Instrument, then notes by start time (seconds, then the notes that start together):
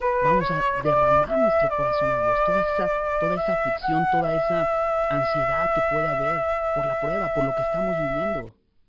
flute
0.00 B4
0.40 C#5
0.84 D5
1.28 E5
1.69 D5
3.36 E5
3.81 F#5
4.22 E5